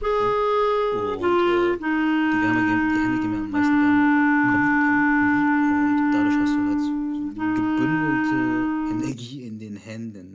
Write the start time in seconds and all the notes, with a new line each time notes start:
0.01 G#4
1.19 F4
1.79 D#4
3.49 D4
7.36 D#4